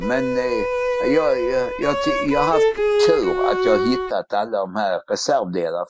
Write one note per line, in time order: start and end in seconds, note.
0.00 1.81 B4
1.81 2.27 C#5
2.30 2.51 B4
2.51 2.74 A4
2.76 3.22 G#4
3.23 4.11 F#4